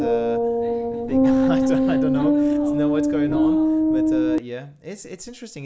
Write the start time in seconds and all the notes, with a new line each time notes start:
0.00 A#3
1.11 C4
2.19 D4
3.30 D#4